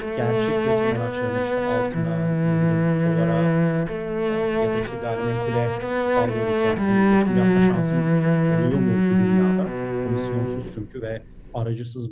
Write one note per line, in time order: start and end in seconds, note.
0.00 0.95 A3
0.95 1.92 B3
1.93 3.87 E3
3.88 4.84 A3
4.86 5.81 A#3
5.81 6.28 B3
6.28 6.77 A3
6.77 7.25 G3
7.25 7.74 F#3
7.74 8.71 E3
8.71 9.65 F#3
9.65 10.62 B2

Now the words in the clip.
gerçek yatırım araçlarına işte altına, ne bileyim dolara e, ya da işte gayrimenkule sağlıyorum şu an. Hani yatırım yapma şansım oluyor mu bu dünyada? Komisyonsuz çünkü ve aracısız